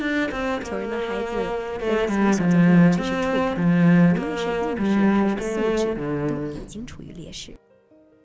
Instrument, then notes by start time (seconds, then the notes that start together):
cello
0.00 D4
0.31 C4
0.61 A#3
1.80 A3
2.08 G3
2.38 F3
2.97 C4
3.56 F3
4.17 A#3
4.78 G3
5.39 A3
5.96 D3